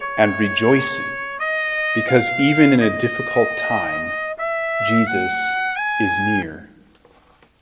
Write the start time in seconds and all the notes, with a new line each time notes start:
0.00 C#5
1.39 D#5
2.08 F5
2.79 D#5
4.38 E5
5.06 F#5
5.76 G#5